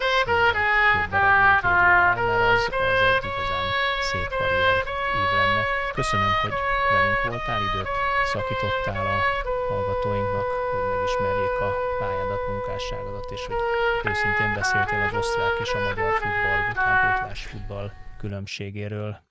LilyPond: \new Staff \with { instrumentName = "oboe" } { \time 4/4 \tempo 4 = 111 c''8 ais'8 gis'4 g'4 f'4 | ais'4 c''4 cis''2 | c''4 cis''2 dis''4 | cis''4. dis''4 cis''4 c''8~ |
c''8 cis''4 b'2~ b'8~ | b'1~ | b'4 ais'4 gis'4 fis'8 gis'8 | ais'4 b'8 a'8 gis'4 fis'4 | }